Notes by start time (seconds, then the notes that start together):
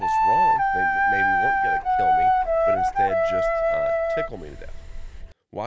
0.00 A5
0.58 G5
1.82 F#5
2.45 E5
2.75 F#5
2.94 G5
3.08 E5